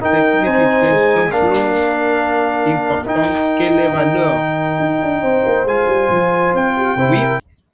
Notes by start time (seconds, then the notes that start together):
0.00 D#4 A#4 G5
0.43 C4 C5 G#5
0.89 G#3
1.30 A#3 D4 A#4 F5
3.05 D#4 G5
3.92 D#3
4.79 D#4
5.02 D4
5.21 C4 C5
5.45 A#3
5.64 G#3 F4 G#5
5.87 G3
6.09 F3
6.53 C4 G5
6.76 G4
6.96 C3 E4 C5
7.18 A#4